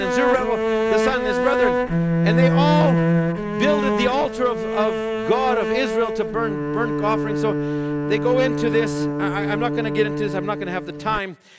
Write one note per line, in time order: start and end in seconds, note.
0.00 0.37 B3
0.38 1.12 A3
1.12 1.86 B3
1.89 3.35 E3
3.35 4.09 G#3
4.10 6.33 A3
6.33 11.14 D3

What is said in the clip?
and Zerubbabel the son and his brethren, and they all builded the altar of, of God of Israel to burn burnt offerings. So they go into this. I, am not going to get into this, I'm not going to have the time,